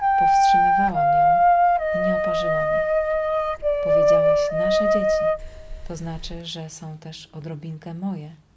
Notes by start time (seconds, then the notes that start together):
0.00 G5
0.93 F5
1.78 D#5
3.61 D5
4.49 D#5